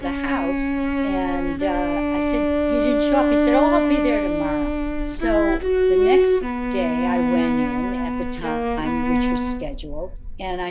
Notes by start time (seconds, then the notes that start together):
0.00 C#4
1.59 D4
5.20 E4
5.61 F#4
6.41 B3
8.42 A#3
8.83 B3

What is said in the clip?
the house and uh, I said, You didn't show up. He said, Oh, I'll be there tomorrow. So the next day I went in at the time, which was scheduled, and I